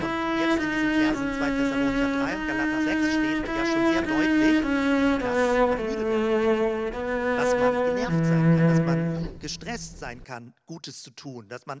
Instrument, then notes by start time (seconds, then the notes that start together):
cello
0.00 E4
0.58 D#4
1.13 C#4
2.28 D#4
3.46 E4
4.04 D#4
4.63 C#4
5.20 B3
5.77 A3
6.92 B3
8.07 E3